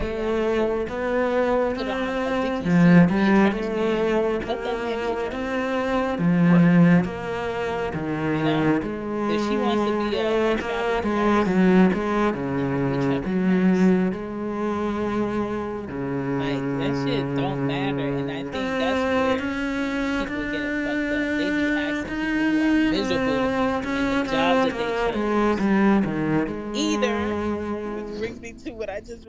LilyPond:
\new Staff \with { instrumentName = "cello" } { \time 4/4 \tempo 4 = 68 a4 b4 c'4 f8 g8 | a4 ais4 c'4 f4 | ais4 dis4 gis4. a8 | ais8 gis8 fis8 gis8 cis4 fis4 |
gis2 cis2~ | cis4 c'4 cis'4 d'4~ | d'4 dis'4 c'4 cis'8 c'8 | ais8 gis8 g8 dis8 gis2 | }